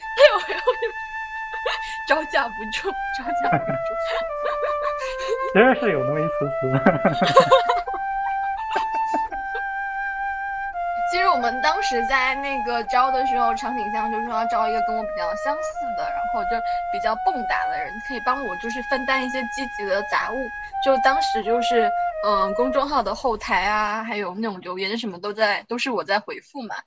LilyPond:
\new Staff \with { instrumentName = "flute" } { \time 4/4 \tempo 4 = 84 a''1 | g''8 f''8 e''4 d''4 c''4 | d''4 e''4 f''4 g''4 | a''4 g''2 f''4 |
g''4 gis''4 g''4 gis''4 | f''4 dis''4 f''2 | fis''4 gis''2.~ | gis''4 g''4 f''4 dis''4 | }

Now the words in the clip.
他有没有就招架不住，招架不住。其实是有那么一丝丝。其实我们当时在那个招的时候，场景上就是说要招一个跟我比较相似的，然后就比较蹦跶的人，可以帮我就是分担一些积极的杂物。就当时就是。嗯，公众号的后台啊，还有那种留言什么都在，都是我在回复嘛。